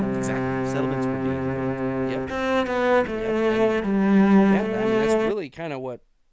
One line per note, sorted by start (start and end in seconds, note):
0.00 2.28 C3
2.30 2.66 C4
2.66 3.04 B3
3.07 3.83 A3
3.83 4.58 G3
4.58 5.31 A3